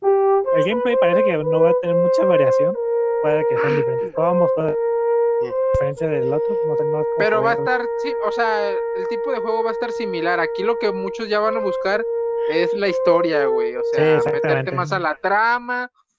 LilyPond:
\new Staff \with { instrumentName = "horn" } { \time 4/4 \tempo 4 = 131 g'4 c''8 b'8 c''4 b'4 | c''2 ais'2~ | ais'4 c''4 ais'2 | c''4 ais'2.~ |
ais'1~ | ais'1~ | ais'4 c''4 ais'2 | c''4 a'4 ais'2 | }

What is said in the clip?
el gameplay parece que no va a tener mucha variación. Puede que sean diferentes combos, puede mm. diferencia del otro, no sé, no es como Pero va a estar, sí, o sea, el tipo de juego va a estar similar. Aquí lo que muchos ya van a buscar es la historia, güey. O sea, meterte más a la trama,